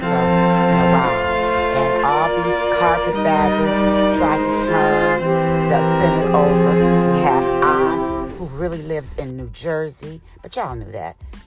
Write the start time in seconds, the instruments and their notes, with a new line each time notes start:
0.00 cello F3 C4, saxophone A4, violin F5
1.02 cello A3 F4, saxophone C5
2.07 cello A#3, saxophone A#4, violin D5
3.12 cello G3 D#4, violin D#5
3.65 violin D5
4.17 cello G#3, violin C5
4.67 cello F4, saxophone G#4
5.18 cello E3 C4, saxophone G4
5.71 violin A#4
6.21 cello F3, violin G#4
6.74 saxophone F4
7.25 cello C3, violin G4
7.78 saxophone E4